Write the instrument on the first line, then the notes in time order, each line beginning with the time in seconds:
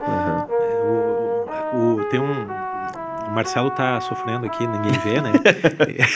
trombone
0.00 D4
0.47 A#3
1.47 D#4
1.97 G#4
2.47 F#4
2.94 E4
3.43 F#4
4.45 E4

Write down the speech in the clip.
Uhum. O, o, tem um... O Marcelo tá sofrendo aqui, ninguém vê, né?